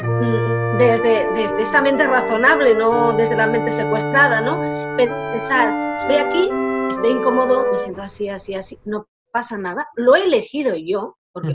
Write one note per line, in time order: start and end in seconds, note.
0.00 0.95 A#2
0.00 0.99 A#3
0.00 1.45 F4
0.00 1.92 D5
0.95 1.19 A#3
0.95 2.43 D4
1.21 1.45 A3
1.48 1.70 G3
1.48 1.70 A#4
1.70 1.91 F#3
1.70 1.94 A4
1.91 2.39 G3
1.91 2.40 A#4
1.91 2.88 E5
2.40 2.90 A3
2.40 2.91 C#4
2.40 6.00 A4
2.90 4.56 D3
2.90 5.06 D4
2.90 5.05 F#5
4.56 5.04 D4
5.05 5.52 C#4
5.05 5.54 E4
5.05 5.53 G5
5.52 6.00 D4
5.52 6.47 D4
5.52 6.49 F5
6.00 6.50 B3
6.00 6.96 G4
6.47 7.43 C4
6.47 6.96 C4
6.47 6.96 E5
6.96 7.43 F#3
6.96 7.44 A4
6.96 7.92 D5
7.43 7.91 G#3
7.43 7.92 B3
7.43 7.92 B4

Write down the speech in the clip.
mm, desde, desde esa mente razonable, no desde la mente secuestrada, ¿no? Pensar, estoy aquí, estoy incómodo, me siento así, así, así, no pasa nada, lo he elegido yo, porque